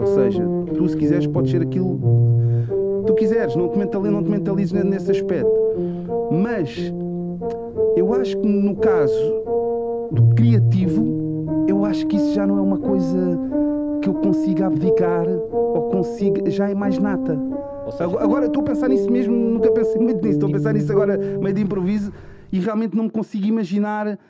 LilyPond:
\new Staff \with { instrumentName = "tuba" } { \time 4/4 \tempo 4 = 89 g8 f8 dis8 d8 c4 ais,4 | g8 a8 ais4 e4 f8 g8 | a8 f8 ais4 f4 ais8 a8 | g4 a4 ais4 ais,4 |
dis4 dis'4 d'4 c'4 | d'4 dis'4 a4 ais4 | g4 c'4 cis'4 d'4 | g4 a4 d4 g4 | }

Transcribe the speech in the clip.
Ou seja, tu se quiseres podes ser aquilo que tu quiseres, não te mentalizes, não te mentalizes nesse aspecto. Mas eu acho que no caso do criativo, eu acho que isso já não é uma coisa que eu consiga abdicar ou consiga, já é mais nata. Seja... Agora, agora estou a pensar nisso mesmo, nunca pensei muito nisso. Estou a pensar nisso agora meio de improviso e realmente não me consigo imaginar.